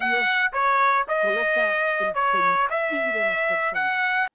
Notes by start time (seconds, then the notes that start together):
0.00 F#5
0.52 C#5
1.07 D#5
2.14 C#5
2.70 E5
3.74 F#5